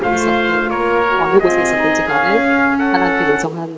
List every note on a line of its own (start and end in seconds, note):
0.00 0.70 A3
0.00 1.03 F4
0.00 0.70 C5
0.00 0.70 F5
0.70 1.39 A#3
0.70 1.39 A#4
0.70 1.39 C#5
1.06 1.41 F#4
1.39 2.07 C4
1.39 1.75 F4
1.39 2.78 G#4
1.39 2.08 D#5
1.75 2.08 D#4
2.07 3.44 C#4
2.07 2.77 F5
2.78 3.44 A4
2.78 3.44 F#5